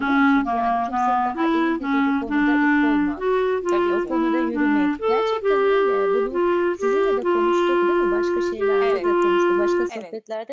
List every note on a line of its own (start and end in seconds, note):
0.00 0.44 C#4
0.44 0.90 A#3
0.90 1.34 B3
1.34 1.79 E4
1.79 2.24 C#4
2.28 3.17 D4
3.17 3.62 F#4
3.62 4.07 F4
4.07 4.52 E4
4.52 4.97 D4
4.98 5.41 A4
5.41 6.31 G4
6.31 6.75 F4
6.78 7.21 G4
7.21 8.57 F4
8.57 9.00 G4
9.00 9.89 F4